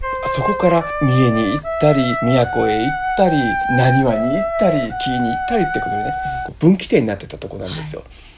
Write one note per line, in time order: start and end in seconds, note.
0.01 0.79 C5
0.79 1.60 D5
1.63 2.42 E5
2.42 3.23 F#5
3.24 4.05 G5
4.07 4.88 E5
4.88 6.48 F#5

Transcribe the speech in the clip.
そこから三重に行ったり都へ行ったり浪速に行ったり紀伊に行ったりってことでね、こう分岐点になってたとこなんですよ、